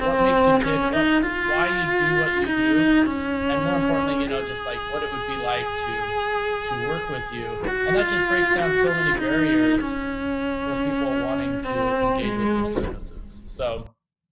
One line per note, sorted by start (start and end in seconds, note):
0.00 0.61 C4
0.63 0.92 C#4
0.92 1.22 D#4
1.22 2.44 F4
2.45 3.05 D#4
3.05 4.27 C#4
4.27 7.64 G#4
7.67 7.98 F#4
7.98 8.59 F4
8.60 8.87 F#4
8.87 9.17 F4
9.18 9.79 D#4
9.80 11.64 C#4
11.64 12.21 C4
12.21 12.82 G#3